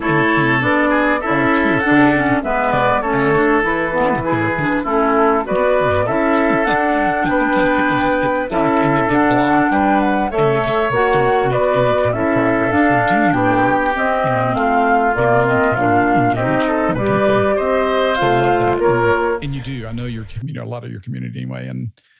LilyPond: <<
  \new Staff \with { instrumentName = "flute" } { \time 4/4 \tempo 4 = 99 cis''4 d''4 e''4 fis''4 | e''8 d''8 cis''4 b'2 | a'4 d''4 e''4 fis''4 | g''2 e''4 fis''4 |
g''8 fis''8 e''4 fis''4 d''4 | e''4 f''4 g''4 dis''4 | f''4 d''8 dis''8 f''4 dis''4 | d''4 dis''4 f''4 cis''4 | }
  \new Staff \with { instrumentName = "oboe" } { \time 4/4 a'4. gis'8 a'2 | b'4 a'2 gis'4 | e'4 b'4 a'2 | b'2 a'2 |
b'4 cis''2 b'4 | a'2 g'2 | f'2. g'8 a'8 | b'4 c''2 ais'4 | }
  \new Staff \with { instrumentName = "clarinet" } { \time 4/4 e'4 d'4 e'4 d'8 cis'8 | b4 cis'8 d'8 e'8 b8 e'8 d'8 | cis'4 fis'4 e'4 d'4~ | d'2 e'4 d'4~ |
d'4 a'4 fis'2 | e'4 d'2 c'4~ | c'4 ais8 c'8 d'4 dis'4 | g'2 f'2 | }
  \new Staff \with { instrumentName = "bassoon" } { \time 4/4 a4 b4 cis'4 d'4 | gis4 a4 e2 | a4 b4 cis'4 d'4 | b2 cis'4 d'4 |
g4 a4 ais4 b4 | cis'4 d'4 b4 c'4 | a4 ais4 ais,4 c'4 | g4 c'4 a4 ais4 | }
>>